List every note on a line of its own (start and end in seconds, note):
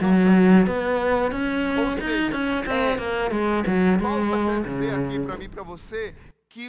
0.00 0.66 F#3
0.66 1.31 B3
1.31 1.97 C#4
2.00 2.31 D#4
2.31 2.64 C#4
2.66 2.97 C4
2.97 3.30 A#3
3.30 3.63 G#3
3.66 3.98 F#3
3.98 4.64 G#3
4.65 5.30 C#3